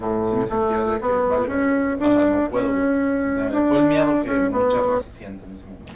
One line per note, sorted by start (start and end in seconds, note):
0.00 0.47 A2
0.49 0.99 A3
1.00 1.47 B3
1.47 1.97 C#4
1.99 2.49 D4
2.53 3.52 C#4
3.52 4.25 D4
4.25 4.50 C#4
4.51 5.01 B3